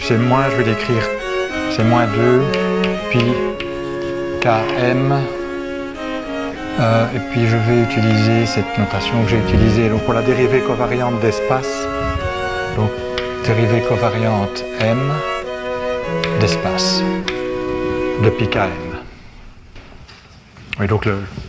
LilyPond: <<
  \new Staff \with { instrumentName = "violin" } { \time 4/4 \tempo 4 = 101 e''2 fis''4 e''4 | dis''4. cis''2~ cis''8~ | cis''2 dis''4 fis''4 | f''2.~ f''8 dis''8~ |
dis''2.~ dis''8 e''8~ | e''8 fis''4 dis''2~ dis''8~ | dis''4 e''4 dis''4 cis''4~ | cis''4 b'2. | }
  \new Staff \with { instrumentName = "violin" } { \time 4/4 cis''4. c''8 cis''8 dis''4 cis''8~ | cis''4 c''4 gis'2~ | gis'1~ | gis'2~ gis'8 ais'4.~ |
ais'8 gis'2 c''4 cis''8~ | cis''4. b'2~ b'8~ | b'4 cis''4 b'2 | ais'4 fis'2. | }
  \new Staff \with { instrumentName = "viola" } { \time 4/4 gis'2 fis'8 dis'8 e'8 gis'8 | a'4 gis'8 fis'8 f'2~ | f'2 dis'8 cis'8 dis'8 c'8 | cis'1~ |
cis'8 c'2 gis'4.~ | gis'8 fis'2.~ fis'8~ | fis'2. gis'4 | fis'8 e'8 dis'2. | }
  \new Staff \with { instrumentName = "cello" } { \time 4/4 cis'4 gis4 ais8 c'8 cis'4 | fis4 gis4 cis2~ | cis4 cis'4 c'8 ais8 c'8 gis8 | cis'4 cis8 cis'8 c'8 ais8 gis8 fis8~ |
fis8 gis2. cis'8~ | cis'8 ais4 b2~ b8~ | b4 ais4 b4 e4 | fis4 b,2. | }
>>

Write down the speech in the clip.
C'est moins, je vais l'écrire. C'est moins 2 pi km. Euh, et puis je vais utiliser cette notation que j'ai utilisée donc pour la dérivée covariante d'espace. Donc dérivée covariante m d'espace de pi km. Oui, donc le,